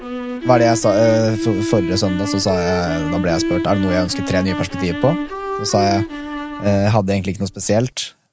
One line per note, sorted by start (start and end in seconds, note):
0.00 0.41 B3
0.41 0.81 E4
0.81 1.22 D#4
1.23 2.02 E4
2.02 2.43 D4
2.45 2.85 A4
2.85 3.25 D4
3.29 3.67 E4
3.67 4.07 D4
4.10 4.46 C#4
4.46 4.66 D4
4.70 4.87 C#4
4.87 5.28 D4
5.29 5.68 G4
5.68 5.88 F#4
5.88 6.08 E4
6.08 6.90 D4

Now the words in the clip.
Hva er det jeg sa uh, for, Forrige søndag så sa jeg Da ble jeg spurt Er det noe jeg ønsker tre nye perspektiver på. Så sa jeg jeg hadde egentlig ikke noe spesielt,